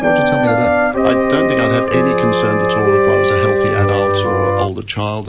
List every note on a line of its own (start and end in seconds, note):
0.00 0.93 B3
0.00 0.94 D4
0.00 0.94 D5
0.00 0.46 G5
0.46 0.93 F5
0.93 1.86 C4
0.93 1.87 G4
0.93 3.75 C5
0.93 1.86 D#5
1.86 2.81 F3
1.86 2.83 G#4
1.86 4.68 D5
2.81 3.75 G3
2.81 4.22 G4
3.75 4.68 G2
3.75 4.69 B4
4.22 4.69 F4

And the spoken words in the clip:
What would you tell me to do? I don't think I'd have any concern at all if I was a healthy adult or older child.